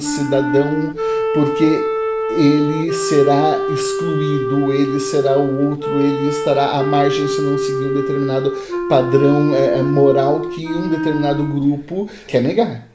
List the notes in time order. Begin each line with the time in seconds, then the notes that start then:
0.00 D4
0.94 A4
2.85 G4
5.78 A4
6.76 G4
8.68 F4
10.62 D#4